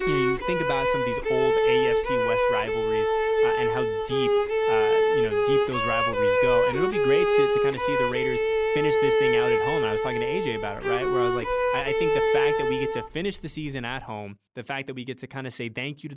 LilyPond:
\new Staff \with { instrumentName = "violin" } { \time 4/4 \tempo 4 = 147 fis'4 b'2 a'4~ | a'4 b'4. a'4.~ | a'2 gis'4 a'4~ | a'4 gis'4 cis''4 b'4~ |
b'8 fis'8 gis'2 b'4 | a'1~ | a'2~ a'8 g'8 fis'4 | b'4 a'2. | }